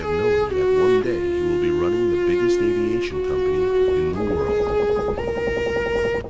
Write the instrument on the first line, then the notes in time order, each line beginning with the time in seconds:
viola
0.00 G#4
0.50 F#4
1.03 F4
3.10 F#4
4.14 G#4
5.18 A#4